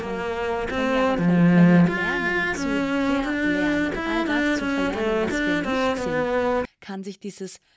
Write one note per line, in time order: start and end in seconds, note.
0.00 0.68 A#3
0.70 1.18 C4
1.18 1.86 F3
1.87 2.55 F4
2.56 3.24 C#4
3.24 3.92 D4
3.95 4.26 E4
4.26 4.59 D4
4.59 4.93 C#4
4.93 5.27 A3
5.30 5.64 D4
5.64 5.97 C4
5.97 6.65 B3